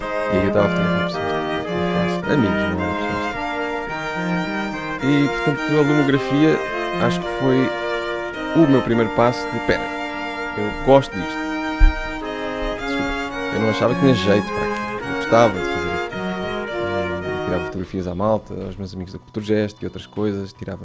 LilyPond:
<<
  \new Staff \with { instrumentName = "violin" } { \time 4/4 \tempo 4 = 108 c''4 d''4 dis''4 d''4 | dis''4 f''2 g''4~ | g''4 f''4 g''8 f''8 dis''4~ | dis''4 d''2 dis''4 |
f''1 | g''2 dis''4 f''4 | fis''4 gis''2 fis''4 | f''4 dis''4 d''4 dis''4 | }
  \new Staff \with { instrumentName = "trumpet" } { \time 4/4 dis'4 f'4 g'4 gis'4 | ais'4 c''4 ais'2~ | ais'8 c''8 ais'2 c''4~ | c''4 ais'2~ ais'8 a'8 |
ais'1~ | ais'2 gis'2 | ais'8 c''8 cis''4 c''4 ais'4 | gis'4 ais'2. | }
  \new Staff \with { instrumentName = "saxophone" } { \time 4/4 gis2 ais4 f'4 | dis'2 d'4 dis'4~ | dis'4 f'4 dis'8 f'8 g'4 | f'2. dis'4 |
d'1 | dis'2. cis'4~ | cis'2 gis'4 cis'8 dis'8 | f'4 fis'4 f'4 fis'4 | }
  \new Staff \with { instrumentName = "cello" } { \time 4/4 gis8 g8 f4 dis4 f4 | g4 gis4 ais4 dis8 f8 | g8 dis8 ais4 dis'8 d'8 c'8 ais8 | a8 f8 ais2 c'4 |
ais1 | dis'2 c'4 cis'4 | ais4 f8 fis8 gis4 ais8 c'8 | cis'8 ais8 fis8 gis8 ais4 dis4 | }
>>